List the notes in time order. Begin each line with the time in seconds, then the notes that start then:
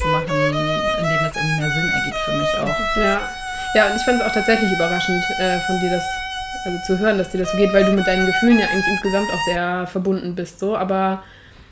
0.00 B4
0.28 C#5
0.52 D#5
1.03 E5
1.34 G#5
1.60 F#5
2.11 D#5
2.66 E5
3.18 F#5
7.43 D#5
7.96 F#5
8.50 G#5
9.04 A#5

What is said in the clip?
zu machen, in dem das irgendwie mehr Sinn ergibt für mich auch. Ja, ja, und ich fand es auch tatsächlich überraschend äh, von dir, das also zu hören, dass dir das so geht, weil du mit deinen Gefühlen ja eigentlich insgesamt auch sehr verbunden bist, so, aber